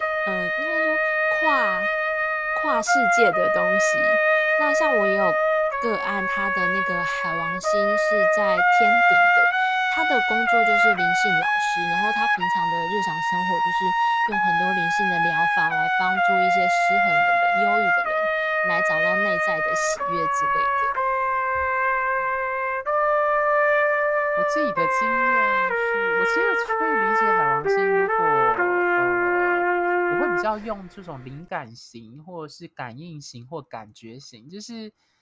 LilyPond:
\new Staff \with { instrumentName = "trumpet" } { \time 4/4 \tempo 4 = 63 dis''2. f''8 dis''8~ | dis''2 cis''2 | dis''4 f''4 fis''4 f''8 fis''8 | gis''4 ais''2 gis''4~ |
gis''8 fis''8 f''2 dis''4~ | dis''4 cis''4 c''2 | d''2 c''4 ais'4 | a'4 g'8 a'8 f'2 | }